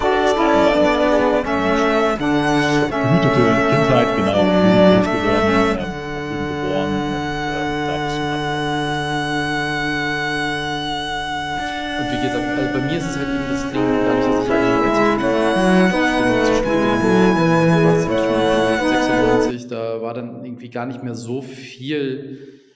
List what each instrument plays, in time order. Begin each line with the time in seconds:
0.00 cello D4, saxophone F#4, horn A4, violin D5
0.34 cello C#4, saxophone E4
0.70 cello B3, saxophone D4
1.10 horn G#4
1.42 cello A3, saxophone C#4, horn A4, violin E5
2.19 cello D3, saxophone D4, violin F#5
2.88 cello A3, saxophone C#4, violin E5
4.32 cello F#3, saxophone D4, violin D5
5.04 cello A3, violin E5
5.43 saxophone C#4
5.78 cello D3, saxophone D4, violin F#5
11.58 cello D4
13.00 cello C#4
13.71 cello C4, saxophone D#4, horn G#4
14.45 cello C#4, saxophone E4, violin E5
14.84 cello G#3
15.18 cello A3, horn C#5, violin F#5
15.55 cello F#3
15.89 cello B3, saxophone D#4, horn B4
16.27 cello A3
16.63 cello G#3, saxophone E4, violin G#5
17.00 cello F#3, horn A4
17.35 cello E3, horn B4
17.73 horn G#4
18.06 cello A3, horn C#5, violin F#5
18.78 cello B3, saxophone D#4, horn B4
19.18 horn A4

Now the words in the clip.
Aber bis dahin war eigentlich alles super harmonisch und äh, behütete Kindheit, genau auf Rügen groß geworden, ähm, auf Rügen geboren und ähm, da bis zum Abi auch gewesen. Und wie gesagt, also bei mir ist es halt eben das Ding, dadurch, dass ich Jahrgang 90 bin, äh, ich bin zur Schule gegangen, da äh, war es dann schon irgendwie 96, da war dann irgendwie gar nicht mehr so viel